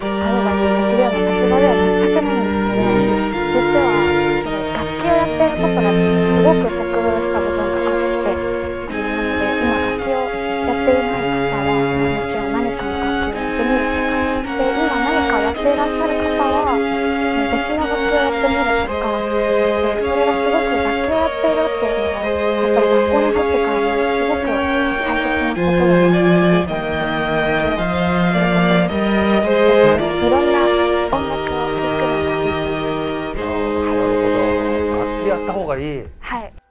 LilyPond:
<<
  \new Staff \with { instrumentName = "violin" } { \time 4/4 \tempo 4 = 54 d''2 ais'4 f''4 | dis''2 cis''2 | gis''4 f''2~ f''8 fis''8 | gis''4 fis''4 dis''4 f''4 |
fis''8 f''8 dis''4 f''4 dis''4~ | dis''4 f''4 g''4 gis''4 | g''4 f''4 dis''8 c''8 d''4 | dis''2 c''2 | }
  \new Staff \with { instrumentName = "violin" } { \time 4/4 ais'4 a'4 ais'2~ | ais'4 a'4 f'2 | gis'1~ | gis'4 ais'4 gis'2 |
ais'4 c''4 cis''2 | c''4 cis''2 c''8 d''8 | dis''4. d''8 dis''4 ais'4~ | ais'2 gis'2 | }
  \new Staff \with { instrumentName = "viola" } { \time 4/4 g'4 d'4. dis'8 f'4 | dis'8. ais16 c'4 ais2 | dis'4 cis'2. | dis'4 cis'4 dis'4 cis'4~ |
cis'4 gis'2 ais'4 | gis'2 cis'8 dis'8 f'4 | ais4 c''8 ais8 ais'8 gis'8 f'4 | g'2 dis'2 | }
  \new Staff \with { instrumentName = "cello" } { \time 4/4 g4 fis4 g4 d4 | dis4 f4 ais2 | c'4 cis'4 cis4 cis'4 | c'4 ais4 c'4 cis'4 |
ais4 gis4 cis'4 ais4 | gis4 cis'4 ais4 f4 | dis4 f4 g8 gis8 ais4 | dis2 gis2 | }
>>